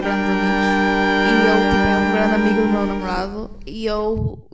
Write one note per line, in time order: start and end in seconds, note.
0.00 3.16 G3
0.00 3.18 D4
0.00 3.18 A#4
0.00 3.16 G5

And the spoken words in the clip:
grandes amigos. E ele, tipo, é um grande amigo do meu namorado. E eu,